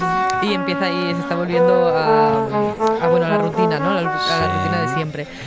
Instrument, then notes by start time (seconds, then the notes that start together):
trombone
0.00 F#4
0.47 C#4
1.52 B3
2.03 A3
2.50 G#3
2.78 A3
3.00 B3
3.28 G#3
3.53 A3
3.77 C#4
4.04 F#4